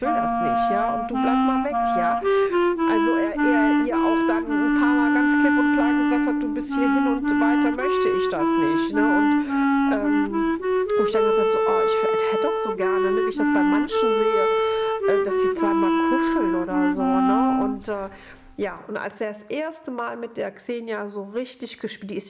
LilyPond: \new Staff \with { instrumentName = "clarinet" } { \time 4/4 \tempo 4 = 108 ais2 c'4 ais4 | g'8 f'8 e'4 d'4 e'4 | d'1 | cis'4 d'4 fis'4 e'4 |
d'4 cis'4 d'8 e'8 fis'8 gis'8 | a'2. fis'4 | d'4 a'2 g'8 fis'8 | e'2 d'8 c'4. | }